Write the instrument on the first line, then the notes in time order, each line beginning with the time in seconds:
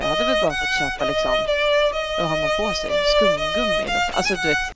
violin
0.01 D#5
0.49 F#5
0.99 D#5
1.46 D5
1.92 D#5
2.89 D5
3.37 D#5
3.87 F5
4.13 F#5
4.24 G#5
4.34 F#5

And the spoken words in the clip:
jag hade väl bara fått köpa liksom, vad har man på sig? Skumgummi i rumpan. Alltså du vet,